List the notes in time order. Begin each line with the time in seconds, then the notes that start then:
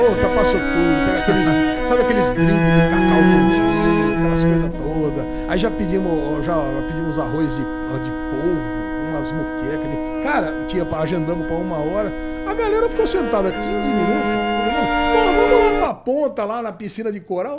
0.00 B3 D#4 B4 F#5
0.58 C#4
1.19 D#4
1.76 B3
2.34 E3 E4 G#5
2.91 F#3
3.55 G#3
4.14 E3
4.68 B3 D#4 F#5
12.95 A#3
13.50 G#3 F5
14.69 A#3 D4 A#4
15.32 G#4